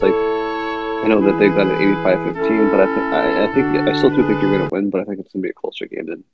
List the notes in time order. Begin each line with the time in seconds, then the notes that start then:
0.00 A3 E4 A4 C#5
1.16 E3 G#4 B4
2.33 A3 C#4 E4 A4
3.52 D3 D4 F#4
4.10 G#4 B4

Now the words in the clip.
Like, I know that they've got an 85-15, but I think I, I think I still do think you're gonna win, but I think it's gonna be a closer game than